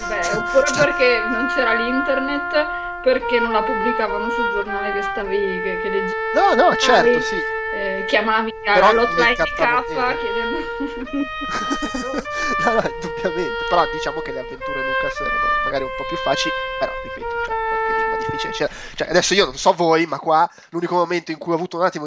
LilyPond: \new Staff \with { instrumentName = "oboe" } { \time 4/4 \tempo 4 = 103 f'1~ | f'4. ais'8 a'4 ais'4 | g'4 a'2.~ | a'2. d''4~ |
d''8 ais'2~ ais'8 dis''4~ | dis''4 d''4 ais'2~ | ais'4 c''4 d''4 c''4~ | c''4. ais'8 a'2 | }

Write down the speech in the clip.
Beh, oppure perché non c'era l'internet, perché non la pubblicavano sul giornale che stavi, che, che leggevi, No, no, certo, sì. Eh, chiamavi Però all'hotline di. K chiedendo... no, no, indubbiamente. Però diciamo che le avventure Lucas erano magari un po' più facili, però ripeto, cioè, qualche enigma difficile. Cioè, adesso io non so voi, ma qua l'unico momento in cui ho avuto un attimo